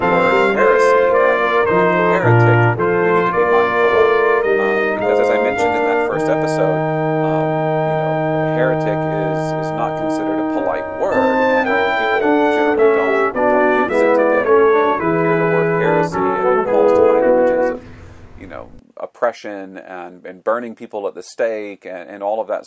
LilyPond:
<<
  \new Staff \with { instrumentName = "trumpet" } { \time 4/4 \tempo 4 = 108 f''4 c''4 d''4 c''4 | ais'4 c''4 d''2 | dis''4 f''2 g''4~ | g''1~ |
g''1 | a''4 g''4 fis''4 e''4 | d''4 e''8 d''8 cis''4 b'4~ | b'4 a'4 gis'4 fis'4 | }
  \new Staff \with { instrumentName = "horn" } { \time 4/4 a'8 ais'8 c''4. ais'4 a'8 | f'4 a'4 ais'2~ | ais'4 c''4 ais'2~ | ais'1~ |
ais'1 | c''4 ais'8 a'2 g'8 | fis'4 e'4 a'4 gis'4~ | gis'4 fis'4 e'2 | }
  \new Staff \with { instrumentName = "trombone" } { \time 4/4 c'4 f'2 dis'4 | d'4 f'2. | dis'2 d'4 dis'4~ | dis'1~ |
dis'1~ | dis'4 e'4 d'4 cis'4 | d'4 b4 cis'8 d'8 e'4~ | e'8 d'8 cis'8 b16 a16 b2 | }
  \new Staff \with { instrumentName = "tuba" } { \time 4/4 f8 g8 a4 ais4 f4 | ais,4 f4 ais4 a4 | g4 gis4 ais4 dis4~ | dis1~ |
dis2 dis'4 cis'4 | c'4 cis'4 d'4 a4 | b4 gis4 a4 e4~ | e4 fis4 gis8 a8 b4 | }
>>